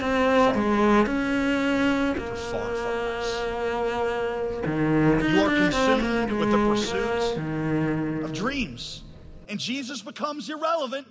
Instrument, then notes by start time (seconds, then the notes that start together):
cello
0.00 C4
0.54 G#3
1.06 C#4
2.17 A#3
4.65 D#3
5.20 D#4
5.46 D4
5.72 C4
6.00 A#3
6.29 G#3
6.84 A#3
7.36 D#3